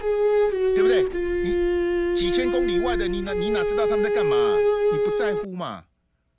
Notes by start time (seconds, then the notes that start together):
0.00 G#4
0.51 F#4
1.12 F4
3.26 G#4